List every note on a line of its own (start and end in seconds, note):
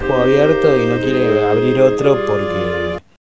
0.00 0.49 C4
0.00 1.99 D#4
0.00 1.00 G4
0.00 1.99 C5
0.49 0.99 A#3
1.01 2.01 G#3
1.01 2.98 G#4
1.99 2.47 G3
1.99 2.98 F4
1.99 2.98 D5
2.47 2.97 F3